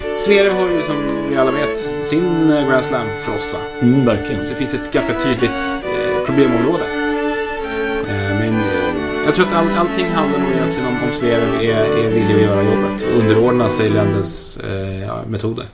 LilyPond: <<
  \new Staff \with { instrumentName = "violin" } { \time 4/4 \tempo 4 = 134 d''2. cis''4 | fis''1~ | fis''2. e''4 | fis''4 d''4 e''4 fis''4 |
a''4 g''4 fis''4 g''4 | fis''4 e''2. | fis''4 e''4 d''4 a'4 | b'4 a'4 b'4 g'4 | }
  \new Staff \with { instrumentName = "violin" } { \time 4/4 a'4 b'2 a'4~ | a'1~ | a'2. ais'8 b'8 | cis''4 b'4 a'2~ |
a'2. b'4 | fis'4 b'4 a'2~ | a'4. g'8 fis'4 a'4 | g'4 fis'8 e'8 fis'4 e'4 | }
  \new Staff \with { instrumentName = "viola" } { \time 4/4 fis'2 e'2 | d'1~ | d'2. e'4 | cis'4 fis'4 e'4 d'4~ |
d'4 a4 d'2~ | d'2 cis'8 b16 cis'4~ cis'16 | d'4 cis'4 a4 d'4~ | d'4 dis'8 e'8 b2 | }
  \new Staff \with { instrumentName = "cello" } { \time 4/4 d'8 cis'8 b8 a8 gis4 a4 | d1~ | d4 d'2 cis'8 b8 | ais4 b4 cis'4 d'4~ |
d'4 cis'4 d'4 b4 | a4 g4 a8 g8 fis8 e8 | d4 a4 d4 fis4 | g4 c'4 dis4 e4 | }
>>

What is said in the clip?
Zverev har ju som vi alla vet sin eh, Grand Slam-frossa. Mm, verkligen. Så det finns ett ganska tydligt eh, problemområde. Eh, men eh, jag tror att all, allting handlar nog egentligen om om Zverev är, är villig att göra jobbet. Och underordna sig Lenders eh, metoder.